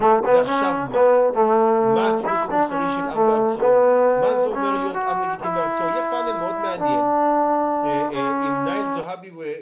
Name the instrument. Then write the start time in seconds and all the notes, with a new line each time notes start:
trombone
0.00 A3
0.25 B3
0.45 C#4
0.92 B3
1.33 A3
2.25 E4
2.50 D4
2.69 C#4
3.13 A3
3.60 B3
4.54 C#4
4.94 F#4
5.43 E4
6.78 D4
8.12 C#4